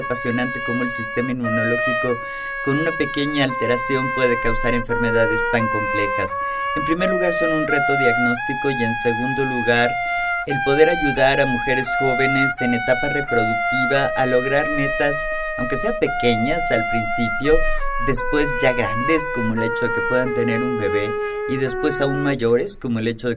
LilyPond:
\new Staff \with { instrumentName = "trumpet" } { \time 4/4 \tempo 4 = 86 cis''2 dis''4 cis''4~ | cis''4 c''2 ais'4 | c''4 cis''4 dis''4 f''4 | gis''2 f''4 g''4 |
gis''4 f''4 fis''4 f''4 | dis''2. f''4~ | f''4 dis''8 cis''8 b'4 cis''8 b'8 | ais'4 gis'2 fis'4 | }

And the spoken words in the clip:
apasionante cómo el sistema inmunológico con una pequeña alteración puede causar enfermedades tan complejas. En primer lugar son un reto diagnóstico y en segundo lugar el poder ayudar a mujeres jóvenes en etapa reproductiva a lograr metas aunque sea pequeñas al principio, después ya grandes, como el hecho de que puedan tener un bebé, y después aún mayores, como el hecho de